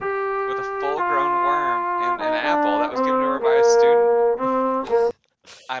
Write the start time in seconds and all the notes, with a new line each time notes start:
0.00 G4
0.97 F4
2.19 D#4
2.43 D4
2.92 C4
3.40 A#3
4.37 C4
4.88 A#3